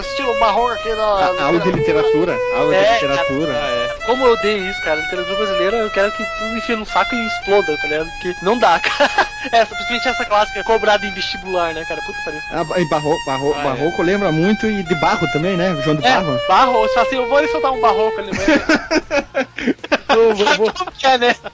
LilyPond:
\new Staff \with { instrumentName = "violin" } { \time 4/4 \tempo 4 = 105 cis''4 dis''4 cis''8. b'16 a'4 | b'4 cis''4 d''4 e''4 | fis''4 d''4 e''2 | f''4 g''4 gis''2~ |
gis''4 f''4 g''2 | gis''2 ais''2 | g''2 f''4 dis''4 | d''4 c''4 ais'4 a'4 | }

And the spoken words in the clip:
estilo barroco aqui da... A, aula de literatura. Aula É, de literatura. Ah, é. Como eu odeio isso, cara. Literatura brasileira, eu quero que tudo enfie no saco e exploda, tá ligado? Porque não dá, cara. Essa, principalmente essa clássica cobrada em vestibular, né, cara? Puta que pariu. Ah, e barro, barro, Ah, é. barroco lembra muito e de barro também, né? João de É, Barro. barro, você fala assim, eu vou ali soltar um barroco ali, mas... Eu vou, vou- Como que é, né?